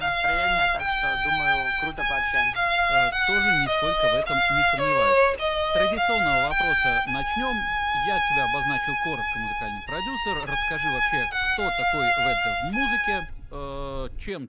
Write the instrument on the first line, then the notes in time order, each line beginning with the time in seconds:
violin
0.00 F5
0.79 G5
1.97 G#5
2.55 F5
3.11 F#5
3.66 D#5
4.26 F5
4.78 C#5
5.39 D#5
5.96 F5
6.50 G5
7.07 G#5
9.87 A#5
10.46 G#5
11.31 F#5
11.58 F5
12.72 G#5